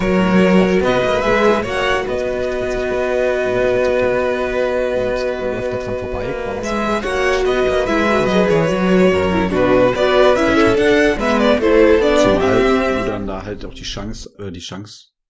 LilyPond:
<<
  \new Staff \with { instrumentName = "violin" } { \time 4/4 \tempo 4 = 145 cis''2 dis''4 e''4 | fis''4 dis''2.~ | dis''1~ | dis''1 |
e''4 fis''4 dis''4 e''4 | dis''8 cis''2~ cis''8 b'4 | d''4 e''4 fis''4 e''8 d''8 | c''4 d''4 e''2 | }
  \new Staff \with { instrumentName = "violin" } { \time 4/4 ais'2 b'2 | cis''4 b'2.~ | b'1~ | b'1~ |
b'4 cis''4 b'2~ | b'2 ais'4 fis'4 | b'4. a'4. b'4 | a'4. g'2~ g'8 | }
  \new Staff \with { instrumentName = "viola" } { \time 4/4 fis'2. gis'4 | fis'1~ | fis'1~ | fis'1 |
gis'4 fis'2 e'8 fis'8 | gis'4 fis'4. e'8 d'4 | fis'4 e'4 d'4 b4 | e'4 d'4 c'2 | }
  \new Staff \with { instrumentName = "cello" } { \time 4/4 fis2 b8 ais8 gis4 | ais4 b2.~ | b1~ | b2. ais4 |
gis4 ais4 b8 ais8 gis4 | fis8 e8 fis4 fis,4 b,4 | b4 cis'4 d'4 gis4 | a4 b4 c'2 | }
>>